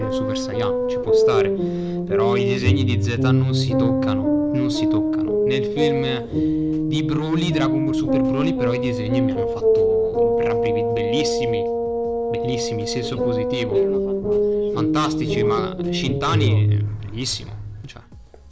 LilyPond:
\new Staff \with { instrumentName = "tuba" } { \time 4/4 \tempo 4 = 114 c'4 b4 a8 g8 f4 | g4 g,4 c4 c'4 | d'4 dis'4 gis4 ais4 | dis2~ dis16 dis'4 c'8.~ |
c'16 b4 c'8 ais8 a4 ais8.~ | ais1~ | ais4 b4 g4 gis4 | dis4 gis8 fis8 f8 cis8 gis,4 | }